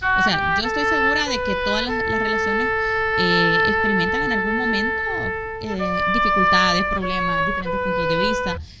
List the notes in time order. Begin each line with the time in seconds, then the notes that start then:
0.01 F#4
0.30 G4
0.63 A4
1.26 B4
1.88 A4
5.78 D5
7.01 C#5
7.64 B4